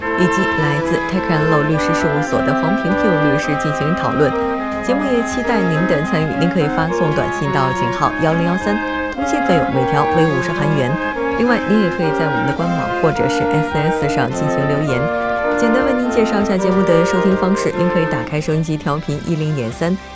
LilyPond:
<<
  \new Staff \with { instrumentName = "flute" } { \time 4/4 \tempo 4 = 105 c''4 b'4 c''4 d''8 e''16 f''16 | e''4 d''4 dis''2~ | dis''2. f''8 fis''8 | gis''4 ais''4 gis''2 |
f''4 g''4 gis''2~ | gis''4 g''4 f''2 | g''8 f''8 dis''4 d''2 | dis''4 d''4 c''2 | }
  \new Staff \with { instrumentName = "oboe" } { \time 4/4 a'4. gis'8 a'4 g'4~ | g'1 | gis'1 | cis''2. c''4 |
gis'4 cis''2 c''8 cis''8 | c''4 ais'4 c''4 ais'4~ | ais'4 a'4 f'2~ | f'4 ais'2 a'4 | }
  \new Staff \with { instrumentName = "clarinet" } { \time 4/4 e'2. d'4 | c'4 d'4 c'2~ | c'8 ais16 c'8. cis'8 dis'8 c'8 cis'8 dis'8 | f'4 fis'8 f'8 dis'8 cis'8 dis'4 |
cis'4. dis'8 f'4 dis'8 cis'8 | dis'8 f'8 g'8 dis'8 c'8 f'8 d'4 | dis'8 d'8 c'4 ais4 d'4 | c'4 g'2 f'8 dis'8 | }
  \new Staff \with { instrumentName = "bassoon" } { \time 4/4 a4 e4 a4 b4 | c'4 b4 c'4. ais8 | gis8 g8 gis8 ais8 c'8 gis8 cis'8 c'8 | ais8 gis8 fis4 gis2 |
cis'8 c'8 ais4 f8 g8 gis8 ais8 | c'4 cis'4 gis4 ais4 | dis4 f4 ais,4 ais4 | a4 g8 f8 dis4 f4 | }
>>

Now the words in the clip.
以及来自 Tech and Law 律师事务所的黄平平律师进行讨论。节目也期待您的参与，您可以发送短信到井号幺零幺三，通信费用每条为五十韩元。另外，您也可以在我们的官网或者是 S S 上进行留言。简单为您介绍一下节目的收听方式：您可以打开收音机调频一零点三，